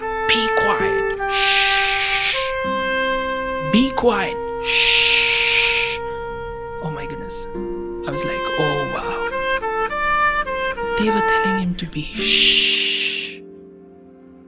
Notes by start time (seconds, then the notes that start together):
0.00 A4
1.17 G4
2.33 C5
4.04 A#4
8.11 C5
9.02 A#4
9.30 C5
9.60 A4
9.89 D5
10.45 C5
10.76 A#4
11.05 A4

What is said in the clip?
Be quiet, shh, be quiet, shh oh my goodness. I was like, oh wow. They were telling him to be shh.